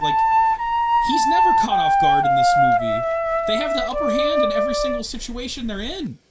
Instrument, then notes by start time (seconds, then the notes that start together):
flute
0.00 A5
0.58 A#5
1.10 A5
1.69 G5
2.23 F5
2.78 E5
3.92 D5